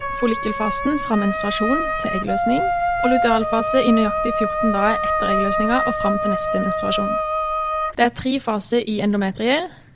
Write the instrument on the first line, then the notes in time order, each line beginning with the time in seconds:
flute
0.00 C#5
1.11 D#5
2.26 F5
3.39 D#5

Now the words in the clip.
Follikkelfasen fra menstruasjon til eggløsning, og lutealfase i nøyaktig 14 dager etter eggløsninga og fram til neste menstruasjon. Det er tre faser i endometriet.